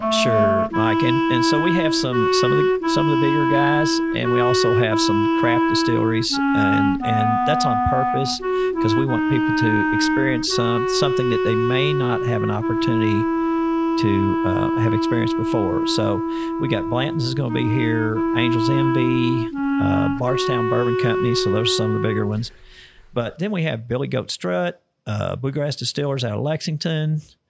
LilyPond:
\new Staff \with { instrumentName = "clarinet" } { \time 4/4 \tempo 4 = 86 a4 e'2 fis'4 | e'2 fis'4 e'4~ | e'4 cis'4 b2 | fis'8 e'8 dis'2 fis'4~ |
fis'2 e'2~ | e'1~ | e'4 dis'4 e'2 | cis'4 fis'2. | }